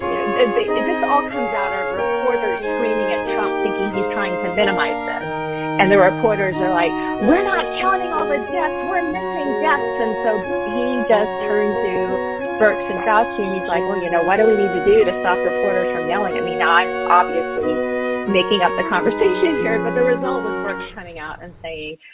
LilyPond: <<
  \new Staff \with { instrumentName = "trumpet" } { \time 4/4 \tempo 4 = 92 cis''4 dis''4 f''4 g''4 | gis''4 g''4 f''2 | g''2 ais''4 gis''4~ | gis''2 ais''2 |
gis''4 ais''2 gis''4~ | gis''4 ais''8 gis''8 fis''4 dis''4~ | dis''4 fis''2 dis''4 | cis''4 b'2 ais'4 | }
  \new Staff \with { instrumentName = "violin" } { \time 4/4 gis'2 cis''2 | c''4 g'4 c''4 ais'4~ | ais'2 dis''2~ | dis''4 cis''2.~ |
cis''1~ | cis''2. b'4~ | b'4 cis''2 b'4 | ais'4 gis'2 fis'4 | }
  \new Staff \with { instrumentName = "saxophone" } { \time 4/4 f'4 dis'4 gis'4 ais'4 | dis'2. d'4 | dis'2 fis'2~ | fis'4 f'4 fis'2 |
f'4 fis'2 f'4~ | f'4 fis'8 f'8 fis'2~ | fis'1~ | fis'8. e'16 dis'4 cis'2 | }
  \new Staff \with { instrumentName = "tuba" } { \time 4/4 cis'4 c'4 cis'4 ais4 | gis4 ais4 gis4 ais4 | dis2 dis'4 b8 ais8 | b8 gis8 cis'4 fis8 gis8 ais4 |
cis'4 fis8 gis8 ais8 b8 cis'4~ | cis'4 fis4 ais4 b4~ | b4 ais2 b4 | fis4 gis8 fis8 f4 fis4 | }
>>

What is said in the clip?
You know, th- th- this all comes out of reporters screaming at Trump, thinking he's trying to minimize this. And the reporters are like, "We're not counting all the deaths. We're missing deaths." And so he just turned to Birx and Fauci, and he's like, "Well, you know, what do we need to do to stop reporters from yelling at me?" Now, I'm obviously making up the conversation here, but the result was Birx coming out and saying,